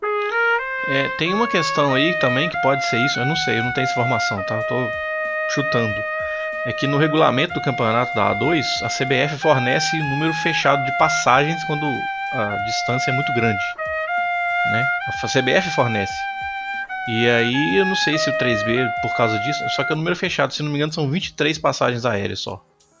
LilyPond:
\new Staff \with { instrumentName = "trumpet" } { \time 4/4 \tempo 4 = 96 gis'8 ais'8 c''4 cis''4 dis''4 | f''4 fis''4 f''4 dis''4~ | dis''1 | f''2. g''4 |
gis''4 f''4 g''2 | f''2 dis''8 f''4. | g''2. fis''4 | gis''4 dis''4 f''2 | }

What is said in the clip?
É, tem uma questão aí também que pode ser isso, eu não sei, eu não tenho essa informação, tá? Eu tô chutando é que no regulamento do campeonato da A2, a CBF fornece um número fechado de passagens quando a distância é muito grande. Né? A CBF fornece. E aí eu não sei se o 3B, por causa disso, só que é o número fechado, se não me engano, são 23 passagens aéreas só.